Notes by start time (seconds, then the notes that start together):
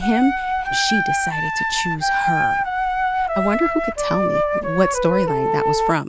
0.00 F#5
0.64 G5
1.30 A5
2.00 G5
2.64 F#5
3.28 E5
3.96 D5
4.62 C#5
4.94 B4
5.26 A4